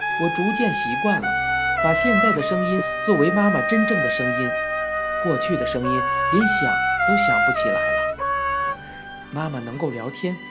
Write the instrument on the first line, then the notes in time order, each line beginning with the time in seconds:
trumpet
0.00 G#5
1.22 F#5
1.77 E5
2.38 D#5
5.83 C#5
6.40 F#5
6.98 F5
7.55 D#5
8.18 C#5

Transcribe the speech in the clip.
我逐渐习惯了。把现在的声音作为妈妈真正的声音，过去的声音连想都想不起来了。妈妈能够聊天，